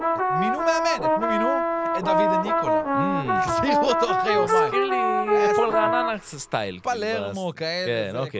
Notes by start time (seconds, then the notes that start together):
0.00 E4
0.18 F#4
0.58 E4
1.02 D#4
1.20 E4
2.05 D#4
2.47 E4
2.65 D#4
2.84 C#4
3.27 F#4
3.47 E4
3.66 D4
3.87 E4
4.07 F#4
4.26 G#4
4.48 A4
4.71 G4
4.89 F#4
5.26 G#4
5.72 E4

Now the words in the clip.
את מינו מאמן, את מי מינו? את דוד ניקולה. אמ, החזירו אותו אחרי יומיים. מזכיר לי הפועל סיפור. רעננה style. כאילו, פלרמו, כאלה, כן, זה אוקיי.